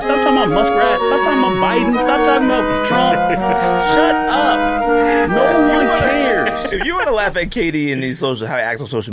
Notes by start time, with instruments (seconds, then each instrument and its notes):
0.00 bassoon C4, clarinet G#4, oboe D#5, flute G#5
0.47 bassoon C#4, oboe C#5, flute F5
0.78 bassoon B3
0.97 bassoon A#3, clarinet F#4, flute A#5
1.21 bassoon G#3
1.44 bassoon F#3
1.67 clarinet E4
1.80 flute G#5
1.92 bassoon B3, clarinet D#4, oboe D#5, flute F#5
2.05 oboe C#5
2.15 bassoon A#3
2.40 bassoon G#3, oboe B4, flute D#5
2.85 bassoon F3, clarinet G#3, flute F5
3.34 bassoon F#3, clarinet A#3, flute F#5
3.40 oboe A#4
3.60 bassoon F3
3.85 bassoon D#3, clarinet D#4
4.31 bassoon G#3, oboe B4, flute F5
4.80 bassoon A#3, clarinet D4, oboe A#4
5.06 oboe G#4
5.27 bassoon D#3, clarinet A#3, oboe G4, flute D#5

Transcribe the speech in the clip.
Stop talking about Muskrat. Stop talking about Biden. Stop talking about Trump. Shut up. No one wanna- cares. If you want to laugh at KD and these social, how he acts on social